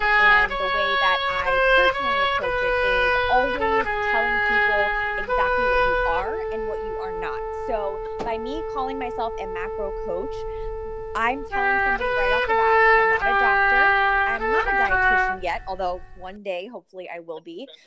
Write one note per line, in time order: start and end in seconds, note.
0.00 0.48 G#4
0.49 1.45 C#5
1.45 1.93 C5
1.93 2.41 C#5
2.42 3.59 B4
3.59 3.83 A4
3.84 5.28 G#4
5.28 6.23 B4
6.23 11.50 A4
11.50 11.98 G4
11.99 12.47 B4
12.47 13.19 A4
13.20 14.39 G4
14.39 14.63 A4
14.65 14.88 G4
14.88 15.36 F#4